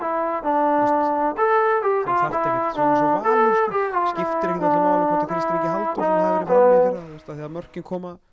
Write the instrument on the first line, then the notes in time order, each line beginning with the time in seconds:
trombone
0.00 E4
0.43 D4
1.37 A4
1.82 G4
2.06 F4
2.31 E4
2.75 D4
3.23 A4
3.70 G4
3.93 F4
4.15 E4
4.59 D4
5.28 E4
6.00 D#4
6.48 B3